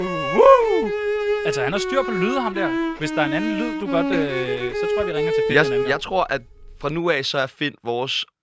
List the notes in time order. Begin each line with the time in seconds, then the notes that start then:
0.00 C#5
0.41 B4
0.63 A4
0.85 G#4
1.73 F#4
2.54 E4
3.01 D#4
3.85 C#4
4.28 F#4
4.46 G#4
4.59 F#4
4.71 G#4
5.13 A4
5.57 G#4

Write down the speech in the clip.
uh. Altså, han har styr på lyde, ham der. Hvis der er en anden lyd, du godt, øh, så tror jeg, vi ringer til Finn en anden Jeg, gang. jeg tror, at fra nu af, så er Finn vores